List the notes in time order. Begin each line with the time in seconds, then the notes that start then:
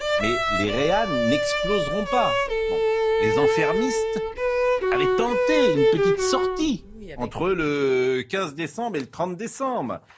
0.00 D5
0.20 E5
0.67 D5
2.05 C#5
2.48 A4
4.36 B4
4.81 F#4
5.29 B4
5.76 A4
5.96 G4
6.18 F#4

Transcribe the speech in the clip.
mais les réans n'exploseront pas. Bon, les enfermistes avaient tenté une petite sortie Oui, avec- entre le 15 décembre et le 30 décembre.